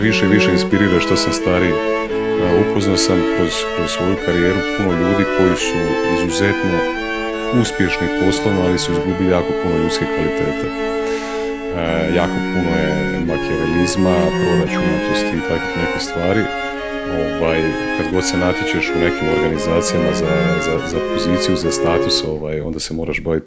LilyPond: <<
  \new Staff \with { instrumentName = "violin" } { \time 4/4 \tempo 4 = 86 cis''4 e''4 cis''4 a'4 | e''2 fis''4 e''4 | a''4 g''4. fis''4.~ | fis''4 e''2.~ |
e''4 fis''2 gis''4 | ais''4 gis''4 fis''4 f''4 | dis''4 gis''4 fis''4 f''4 | dis''4 f''8. fis''16 dis''4 cis''4 | }
  \new Staff \with { instrumentName = "violin" } { \time 4/4 a'4 b'4 a'4 e'4 | a'4 cis''4 d''4 b'4 | a'4 b'4 cis''4 a'4~ | a'1~ |
a'4 ais'2 cis''4~ | cis''4 c''4 ais'4 gis'4~ | gis'2 ais'4 gis'8 ais'8 | c''4 cis''4 c''4 gis'4 | }
  \new Staff \with { instrumentName = "viola" } { \time 4/4 fis'4 e'2 cis'4 | e'4 a'2 g'8 fis'8 | e'2. d'4~ | d'4 cis'2.~ |
cis'2. f'4 | fis'4 dis'4 cis'2~ | cis'4 dis'4 cis'8 dis'8 f'8 fis'8 | gis'2 fis'16 f'16 fis'8 f'4 | }
  \new Staff \with { instrumentName = "cello" } { \time 4/4 fis4 gis4 a4 a,4 | cis'4 a4 d'4 e'8 d'8 | c'4 b4 a4 d'4 | d4 a2.~ |
a4 fis2 cis4 | fis8 f8 fis8 gis8 ais8 c'8 cis'4~ | cis'4 c'4 ais4 cis'4 | gis8 fis8 f8 cis8 gis4 cis4 | }
>>